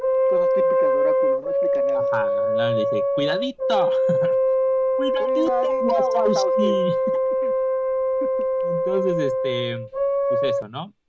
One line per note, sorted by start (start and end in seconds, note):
0.00 1.41 C5
1.42 3.54 C#5
3.58 9.92 C5
9.92 10.62 C#5